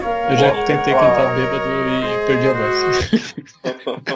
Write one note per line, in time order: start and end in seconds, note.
0.00 0.51 A#3
0.00 2.02 A#4
0.00 2.00 C#5
0.00 0.52 F5
0.51 1.01 G#3
0.51 1.01 F#5
1.01 2.02 F#3
1.01 3.01 D#5
2.02 3.01 G#3
2.02 2.53 G#4
2.02 3.01 C5
2.53 3.01 F#4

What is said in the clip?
Eu já tentei cantar bêbado e perdi a voz.